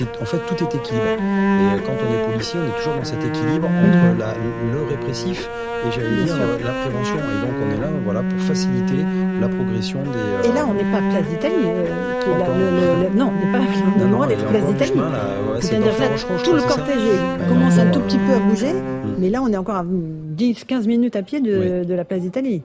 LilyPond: \new Staff \with { instrumentName = "cello" } { \time 4/4 \tempo 4 = 100 ais4. a8 g4 a4 | ais4 dis4 f4 ais,4~ | ais,4 ais4 dis'8 cis'8 c'8 gis8 | cis'8 cis8 fis2.~ |
fis8. b4 g4 a4 b16~ | b8. c'4 g2 c16~ | c2 a4 b4 | c'4 f4 g4 c4 | }